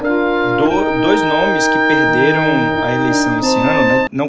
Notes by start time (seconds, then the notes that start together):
0.00 D4 F4 A#4 F5
0.70 D#4 G5
2.05 D#3
2.74 D#4
3.07 D4
3.40 C4 C5 A5